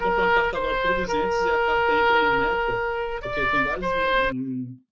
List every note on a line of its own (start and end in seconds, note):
0.00 0.53 A#4
0.53 1.07 C5
1.07 3.22 A#4
3.22 3.76 D5
3.81 4.32 C5